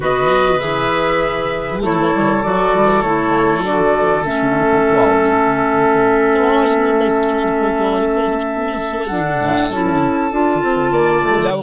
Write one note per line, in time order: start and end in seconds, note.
0.00 0.61 B3
0.00 0.58 F#4
0.00 1.82 B4
0.00 0.59 D#5
0.58 1.80 E3
0.58 1.80 G#4
0.58 1.80 E5
1.80 2.10 A3
1.80 2.43 E4
1.80 10.92 A4
1.80 2.42 C#5
2.14 2.44 G3
2.42 2.74 F#3
2.42 3.03 F#4
2.42 3.02 D5
2.74 3.03 G3
3.02 3.62 A3
3.02 3.64 E4
3.02 3.62 C#5
3.62 4.23 D3
3.62 4.24 F#4
3.62 4.24 D5
4.23 9.08 A3
4.23 9.08 C#4
4.23 9.06 E5
9.06 9.71 D4
9.06 9.67 F#5
9.70 10.31 C#4
9.70 10.31 E4
9.70 11.51 A5
10.31 10.61 D4
10.31 11.51 F4
10.62 10.91 C4
10.91 11.21 A#3
10.91 11.51 D5
11.22 11.51 A3